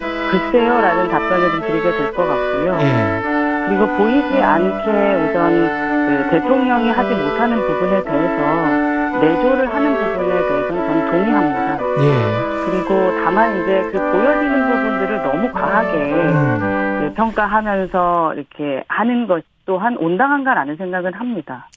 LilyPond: <<
  \new Staff \with { instrumentName = "flute" } { \time 4/4 \tempo 4 = 112 e''4 cis''4 e''2 | d''4 e''4 fis''2 | e''2 fis''2~ | fis''4 e''4 d''4 e''4 |
fis''2 e''4 d''4 | e''4 fis''4 d''2 | c''2 d''4 e''4~ | e''4 d''4 c''4 b'4 | }
  \new Staff \with { instrumentName = "oboe" } { \time 4/4 b'4 a'4 d''4 cis''4 | b'4 a'2 b'4~ | b'4 a'2. | b'2. a'4~ |
a'4 b'4 cis''4 b'4 | a'2 b'2 | a'2 g'2~ | g'4 a'4 g'8 fis'8 g'4 | }
  \new Staff \with { instrumentName = "clarinet" } { \time 4/4 e'2. a'4 | fis'4 e'4 d'2~ | d'4 cis'4 d'2~ | d'4 g'4 fis'4 e'4 |
d'2 a'8 g'8 fis'4 | e'4 d'8 e'8 fis'4 e'4~ | e'2 d'4 c'4~ | c'4 a4 d'2 | }
  \new Staff \with { instrumentName = "bassoon" } { \time 4/4 gis4 a4. gis8 a4 | b4 cis'4 d'4 b4 | g4 a4 d4 d'8 cis'8 | b8 a8 g8 a8 b4 cis'4 |
d'4 b4 a4 b4 | cis'4 d'8 cis'8 b8 a8 gis4 | a2 b4 c'4~ | c'4 fis4 d4 g4 | }
>>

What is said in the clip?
글쎄요라는 답변을 좀 드리게 될 것 같고요. 예. 그리고 보이지 않게 우선 그 대통령이 하지 못하는 부분에 대해서 내조를 하는 부분에 대해서는 전 동의합니다. 예. 그리고 다만 이제 그 보여지는 부분들을 너무 과하게 음. 그 평가하면서 이렇게 하는 것 또한 온당한가라는 생각은 합니다.